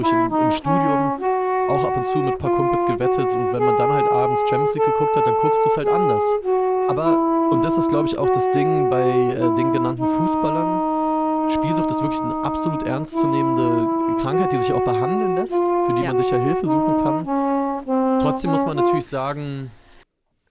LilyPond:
\new Staff \with { instrumentName = "saxophone" } { \time 4/4 \tempo 4 = 101 e'8 dis'8 cis'4 fis'2 | f'4 fis'4 gis'2 | a'4.~ a'16 gis'4 fis'4 e'16~ | e'4.~ e'16 fis'2 e'16~ |
e'8. dis'2.~ dis'16~ | dis'2 e'2 | fis'2 f'4 fis'4 | dis'4 cis'4 c'4 cis'8 f'8 | }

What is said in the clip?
ich im, im Studium auch ab und zu mit ein paar Kumpels gewettet und wenn man dann halt abends Champions League geguckt hat, dann guckst du es halt anders. Aber, und das ist, glaube ich, auch das Ding bei äh, den genannten Fußballern, Spielsucht ist wirklich eine absolut ernstzunehmende Krankheit, die sich auch behandeln lässt, für die Ja. man sich ja Hilfe suchen kann. Trotzdem muss man natürlich sagen,